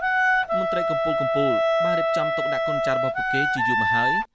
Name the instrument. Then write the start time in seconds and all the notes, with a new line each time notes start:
clarinet
0.00 F#5
0.48 E5
3.14 F#5
3.57 A5